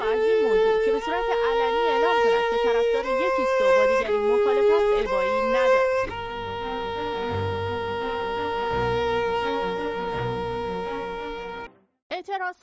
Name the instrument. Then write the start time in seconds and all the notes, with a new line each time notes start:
violin
0.00 A4
1.01 A#4
3.03 C5
4.06 G#4
5.05 C5
6.09 A#4